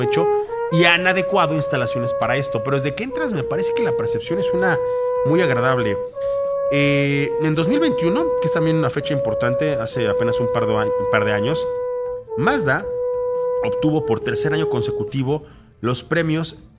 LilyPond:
\new Staff \with { instrumentName = "horn" } { \time 4/4 \tempo 4 = 127 gis'4 ais'8 c''8 cis''2~ | cis''2~ cis''8 b'8 ais'4~ | ais'4 b'2.~ | b'4 cis''2 ais'4 |
b'2. cis''4~ | cis''4 b'2.~ | b'2 a'4 b'4~ | b'4. a'8 gis'2 | }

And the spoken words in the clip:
hecho y han adecuado instalaciones para esto. Pero desde que entras me parece que la percepción es una muy agradable. Eh, en 2021, que es también una fecha importante, hace apenas un par de, a- un par de años, Mazda obtuvo por tercer año consecutivo los premios